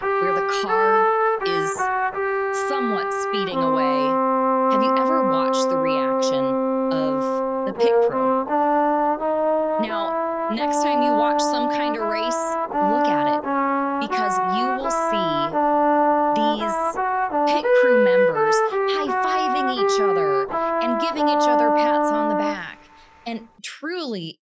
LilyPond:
\new Staff \with { instrumentName = "trombone" } { \time 4/4 \tempo 4 = 85 g'4 a'4 g'8 fis'8 g'4~ | g'4 c'2.~ | c'2. ais8 c'8 | d'4 dis'4 e'4 d'4~ |
d'4 e'4 d'4 cis'4 | fis'4 e'4 d'4. e'8 | fis'8 d'8 b'4 a'8 g'8 fis'4 | g'4 e'4 d'2 | }